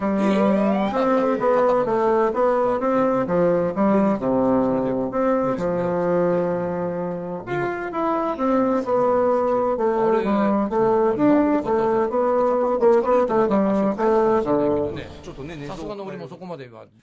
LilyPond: \new Staff \with { instrumentName = "bassoon" } { \time 4/4 \tempo 4 = 129 g2 c'4 b4 | a4 b4 c'4 f4 | g4 c2 c'4 | f1 |
f'4 e'4 c'4 b4~ | b4 a4 g4 a4 | d'4 a4 b4. ais8 | b8 a8 g4 a4 d4 | }